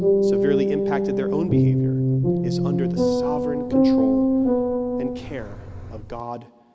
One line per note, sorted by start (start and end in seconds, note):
0.00 1.48 G3
1.50 2.23 C3
2.23 2.96 F3
2.96 3.70 B3
3.71 4.44 C4
4.44 5.19 B3